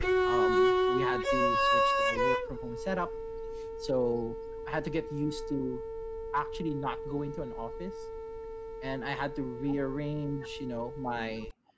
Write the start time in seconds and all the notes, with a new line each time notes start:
0.02 F#4
1.24 C#5
2.15 B4
2.45 A4